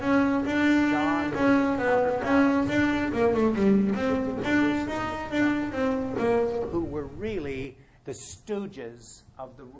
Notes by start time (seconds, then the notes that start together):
0.00 C#4
0.45 D4
1.34 C#4
1.78 B3
2.23 C#4
2.68 D4
3.12 A#3
3.33 A3
3.55 G3
3.94 C4
4.43 D4
4.87 D#4
5.31 D4
5.72 C4
6.18 A#3